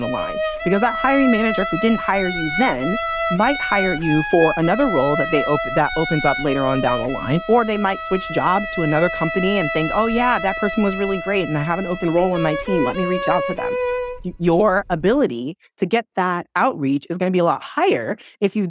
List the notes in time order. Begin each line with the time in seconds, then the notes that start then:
0.00 D#5
0.58 E5
2.13 F#5
2.80 E5
3.37 F#5
4.01 G#5
4.61 E5
5.84 F#5
6.45 D#5
7.08 E5
12.33 C#5
12.66 B4
12.94 C#5
13.56 B4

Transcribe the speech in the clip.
the line. Because that hiring manager who didn't hire you then might hire you for another role that they open that opens up later on down the line or they might switch jobs to another company and think oh yeah that person was really great and i have an open role in my team. Let me reach out to them. Your ability to get that outreach is going to be a lot higher if you've